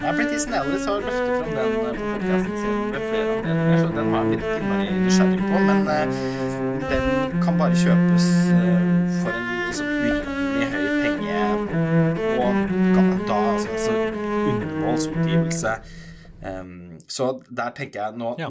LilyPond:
\new Staff \with { instrumentName = "cello" } { \time 4/4 \tempo 4 = 123 d'4 cis'4 b4 a4 | gis8 fis8 gis4 a4 e4 | a,4 a8 g8 fis4 g4 | c2 c'4 f4~ |
f2. f'4 | d'4 cis'4 d'4 gis4 | e4 a8 g8 fis4 gis4 | a4 gis4 dis4 e4 | }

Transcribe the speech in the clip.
Nei, Britt Easton Ellis har løftet fram den eh, på podkasten sin ved flere anledninger, så den har jeg blitt innmari nysgjerrig på. Men uh, den kan bare kjøpes uh, for en liksom urimelig høy penge, og da altså, altså undermålsutgivelse. Um, så der tenker jeg nå, Ja.